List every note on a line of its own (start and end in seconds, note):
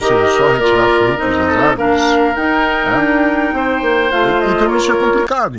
0.00 0.57 D#3
0.00 0.59 G4
0.00 1.44 A#4
0.00 0.59 D#5
0.57 1.16 A#3
0.57 1.16 F4
0.57 1.17 D5
1.16 1.76 C4
1.16 1.75 D#4
1.16 1.76 D#5
1.47 1.76 A4
1.76 2.35 A#3
1.76 2.35 D4
1.76 3.54 A#4
1.76 2.35 F5
2.35 2.94 D#4
2.35 4.10 D#4
2.35 4.11 G5
2.94 3.53 D4
3.53 3.81 C4
3.53 4.69 C5
3.81 4.10 A#3
4.10 4.71 A3
4.10 5.27 F4
4.10 4.40 F5
4.40 4.68 D#5
4.68 5.27 A#3
4.68 5.27 A#4
4.68 5.27 C#5